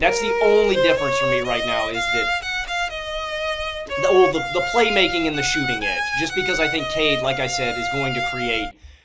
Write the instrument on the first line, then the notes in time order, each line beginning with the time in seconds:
violin
0.02 A#4
0.73 C5
0.96 C#5
1.44 D#5
1.93 F5
2.41 F#5
2.67 F5
2.89 D#5
3.89 C#5
4.34 F5
5.33 F#5
5.80 G#5
6.29 F#5
6.77 D#5
7.29 F5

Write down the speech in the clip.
That's the only difference for me right now is that the well, the, the playmaking and the shooting edge. Just because I think Cade, like I said, is going to create